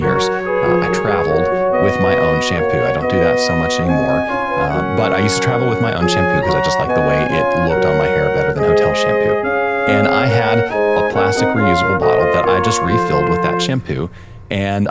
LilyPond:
<<
  \new Staff \with { instrumentName = "trumpet" } { \time 4/4 \tempo 4 = 140 cis''1 | dis''2 cis''4 dis''4~ | dis''4 gis''2 fis''4~ | fis''2 gis''4 ais''4 |
gis''2 fis''2 | dis''2 f''2 | fis''4 gis''4 fis''4 f''4 | dis''4 cis''4 c''2 | }
  \new Staff \with { instrumentName = "horn" } { \time 4/4 ais'4 b'4 ais'8 b'8 cis''4~ | cis''8 b'4. cis''4 b'4~ | b'4 dis''4 cis''8 b'8 ais'4~ | ais'2 cis''2 |
dis''4 cis''2. | c''2 cis''2~ | cis''4 c''4 ais'4 gis'8 ais'8 | c''4 ais'4 a'2 | }
  \new Staff \with { instrumentName = "trombone" } { \time 4/4 fis'4 gis'2 fis'4~ | fis'1~ | fis'2 f'4 cis'4~ | cis'2 gis'4 fis'4~ |
fis'4 f'4 ais'2 | gis'1 | ais'4 dis'4 cis'8 dis'8 f'4 | fis'8 f'2.~ f'8 | }
  \new Staff \with { instrumentName = "tuba" } { \time 4/4 fis4. f8 fis8 gis8 ais8 fis8 | b2 ais4 b4~ | b4 c'4 cis'4 fis4~ | fis2 f4 fis4 |
b4 cis'4 fis2 | gis2 cis'4 c'4 | ais4 gis4 ais8 c'8 cis'4 | a4 ais4 f2 | }
>>